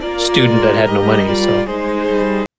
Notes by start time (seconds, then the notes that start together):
0.00 A#3 F4 A#4 D5
0.43 G#3
0.84 G3 G4 D#5
1.26 F4 D5
1.65 G#3 D#4 G#4 C5
2.09 G3